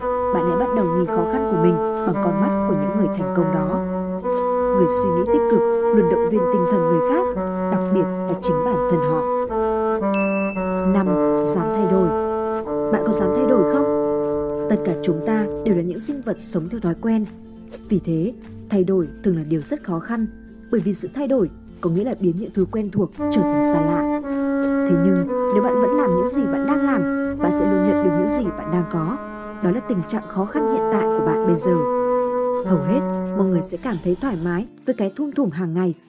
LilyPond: \new Staff \with { instrumentName = "bassoon" } { \time 4/4 \tempo 4 = 57 b4 a4 g4 fis4 | b4 ais4 b4 fis4 | b4 a8 g8 fis8 d8 a4 | d2. a4~ |
a1~ | a2 d'4 cis'4 | b4 cis'4 d'4 gis4~ | gis4 a4 b4 fis4 | }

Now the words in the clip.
Bạn hãy bắt đầu nhìn khó khăn của mình bằng con mắt của những người thành công đó. Người suy nghĩ tích cực luôn động viên tinh thần người khác, đặc biệt là chính bản thân họ. 5. Dám thay đổi Bạn có dám thay đổi không? Tất cả chúng ta đều là những sinh vật sống theo thói quen. Vì thế, thay đổi thường là điều rất khó khăn bởi vì sự thay đổi có nghĩa là biến những thứ quen thuộc trở thành xa lạ. Thế nhưng nếu bạn vẫn làm những gì bạn đang làm, bạn sẽ luôn nhận được những gì bạn đang có. Đó là tình trạng khó khăn hiện tại của bạn bây giờ. Hầu hết, mọi người sẽ cảm thấy thoải mái với cái thung thủm hàng ngày